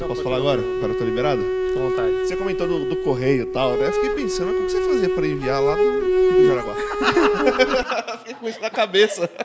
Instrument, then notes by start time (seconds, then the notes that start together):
viola
0.00 F#4
3.58 G#4
4.18 F#4
5.41 G#4
6.01 F#4
6.57 G#4